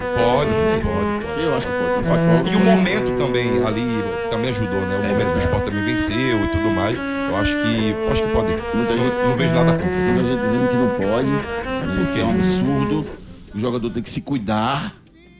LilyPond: \new Staff \with { instrumentName = "cello" } { \time 4/4 \tempo 4 = 147 b4 a4 gis4 ais4 | b4 e4 fis4 b,4~ | b,4 ais2 b4~ | b2 dis'4 e'4~ |
e'4 cis'4 d'4 a4~ | a4 ais4 b4 e4 | fis4 b2 ais8 gis8 | ais8 c'8 cis'4 fis4 gis4 | }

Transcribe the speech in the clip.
Pode, Pode, pode, pode. Eu acho que pode. Na sua folga, E o pode. momento também ali também ajudou, né? O momento que o verdade. esporte também venceu e tudo mais. Eu acho que. Acho que pode. Muita não, gente- não vejo nada contra, tá? Muita gente dizendo que não pode. Mas né, por que quê, é um absurdo. O jogador tem que se cuidar.